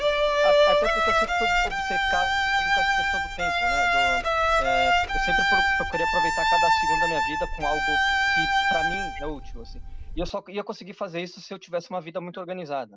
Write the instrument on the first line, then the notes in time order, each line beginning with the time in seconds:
violin
0.00 D5
0.84 E5
1.27 F5
1.69 G5
3.38 F5
4.24 E5
4.64 F5
5.08 G5
5.92 A5
7.60 G5